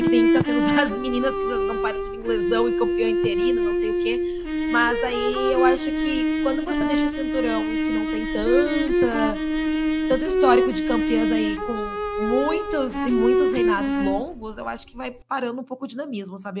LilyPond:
\new Staff \with { instrumentName = "viola" } { \time 4/4 \tempo 4 = 135 e'4 d'4 g'2~ | g'4 f'2.~ | f'2 dis'4 ais'8 gis'8 | g'8 f'8 dis'2 d'4 |
dis'2. f'8 dis'8 | f'8 d'8 dis'2 fis'4 | dis'2 gis'2~ | gis'4 cis'8 fis'4 f'8 cis'4 | }